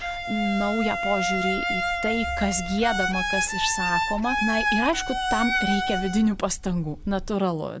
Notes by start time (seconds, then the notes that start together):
0.00 F5
2.81 F#5
3.13 G#5
3.48 A5
4.24 G#5
4.92 F#5